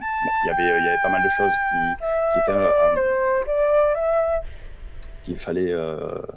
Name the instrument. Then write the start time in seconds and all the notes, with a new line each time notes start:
flute
0.00 A5
0.50 G5
2.00 E5
2.47 D5
2.95 C5
3.46 D5
3.94 E5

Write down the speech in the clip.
bon, y avait, il y avait pas mal de choses qui, qui étaient, euh, qu'il fallait,